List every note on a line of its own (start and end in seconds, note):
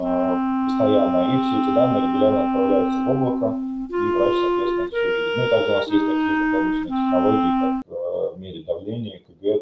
0.00 3.90 C4
3.90 4.88 F4
4.91 5.87 A#4
5.87 6.85 D#4
6.86 7.82 C4